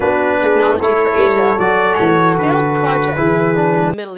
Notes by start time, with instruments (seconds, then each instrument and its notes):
0.00 tuba B3, trombone D4, horn F#4, trumpet B4
0.42 horn G#4
0.79 tuba A3, trombone E4, horn A4, trumpet C#5
1.16 tuba G3
1.58 tuba F#3, trombone F#4, trumpet D5
1.95 tuba E3, trumpet C#5
2.37 tuba D3, trumpet B4
3.16 tuba E3, trombone E4, horn G#4
3.55 trombone D4